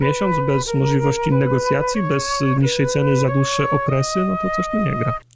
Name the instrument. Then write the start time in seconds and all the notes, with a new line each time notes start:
flute
0.00 B4
0.66 A#4
1.30 B4
1.94 C#5
2.61 B4
3.27 C#5
3.88 D#5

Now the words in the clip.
miesiąc, bez możliwości negocjacji, bez niższej ceny za dłuższe okresy, no to coś tu nie gra.